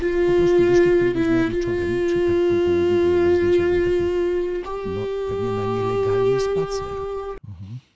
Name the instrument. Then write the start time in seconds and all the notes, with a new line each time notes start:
viola
0.00 F4
1.14 E4
1.51 F4
4.64 G4